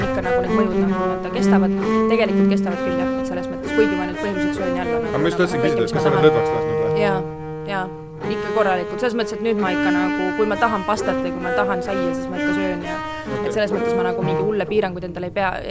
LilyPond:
\new Staff \with { instrumentName = "double bass" } { \time 4/4 \tempo 4 = 131 c'8 b8 a8 g8 fis4 g4 | a4 g4 c'2 | d'4 dis'8 d'8 c'8 ais8 gis4 | ais4 dis2.~ |
dis2 gis2~ | gis4 d'2 dis'4 | c'4 b4 c'4 d'4 | dis'4 gis4 ais4 dis4 | }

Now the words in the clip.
on ikka nagu need mõjud nagu nii-öelda kestavad, tegelikult kestavad küll jah, et selles mõttes, kuigi ma nüüd põhimõtteliselt söön jälle nagu aga ma just tahtsin küsida, et kas sa oled lõdvaks lasknud või? jaa, jaa ikka korralikult, selles mõttes, et nüüd ma ikka nagu, kui ma tahan pastat või kui ma tahan saia, siis ma ikka söön ja okay. et selles mõttes ma nagu mingi hulle piiranguid endale ei pea,